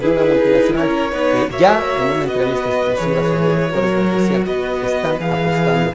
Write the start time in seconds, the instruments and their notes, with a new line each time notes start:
0.00 cello E4, viola E4, violin G#4 B4
0.37 cello D#4
0.75 cello C#4, violin A#4 C#5
1.11 cello B3, viola D#4, violin B4
1.49 cello A#3, viola F#4, violin C#5 E5
2.23 cello B3, violin B4 D#5
2.96 cello E3, viola G#4, violin C#5
3.69 cello F#3, viola F#4, violin A#4
4.45 cello B3, violin B4 D#5
5.19 cello E3, viola G#4, violin F5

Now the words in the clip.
de una multinacional que ya en una entrevista exclusiva sus directores nos decían, están apostando